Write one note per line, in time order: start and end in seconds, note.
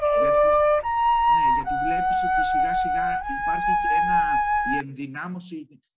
0.00 0.80 D5
0.83 1.63 A#5
1.64 3.20 F#5
3.20 4.80 G#5